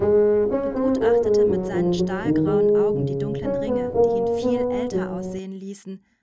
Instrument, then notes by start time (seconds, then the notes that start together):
tuba
0.00 G#3
0.51 C#4
0.74 C4
1.01 A#3
1.23 G#3
1.48 F#3
1.73 F3
1.97 F#3
2.24 D#3
2.45 G#3
2.94 C#3
3.43 C#4
3.67 B3
3.94 A#3
4.42 B3
4.91 F#3